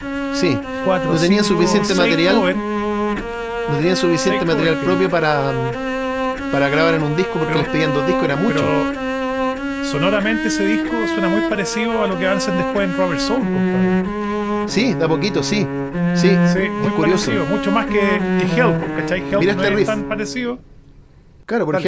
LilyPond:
\new Staff \with { instrumentName = "cello" } { \time 4/4 \tempo 4 = 94 cis'4 c'4 gis4 cis'4 | gis4 ais4 c'4 cis'4 | ais4 c'4 cis'4 ais4 | c'4 cis'4 c'4 cis'4 |
dis'4 e'4 ais4 c'4 | cis'4 fis4 gis4 cis4~ | cis4 f4 gis4 cis'4 | gis8 fis8 e8 dis8 cis2 | }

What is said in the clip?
Sí. cuatro, No tenían cinco, suficiente seis material. covers, No tenían suficiente material tiene. propio para, para grabar en un disco porque Pero- les pedían dos discos, era mucho. Pero sonoramente ese disco suena muy parecido a lo que hacen después en Robert Soul, compadre. Sí, da poquito, sí. Sí, Sí, muy curioso. parecido. Mucho más que, que Help, ¿cachai? Help Mira no este es riff. tan parecido. Claro, por Dale.